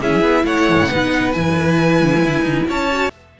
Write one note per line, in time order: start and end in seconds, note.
0.00 0.21 C#4
0.00 0.90 E4
0.00 0.45 G#4
0.00 0.45 E5
0.21 0.43 B3
0.43 0.88 A3
0.43 0.88 C#5
0.43 1.32 F#5
0.88 1.35 B3
0.88 1.34 D#4
0.88 2.67 B4
1.32 2.24 E3
1.32 2.90 E4
1.32 2.66 G#5
2.24 2.41 E4
2.41 2.63 D#4
2.68 3.09 C#4
2.68 3.09 C#5
2.68 3.09 A5
2.92 3.09 F#4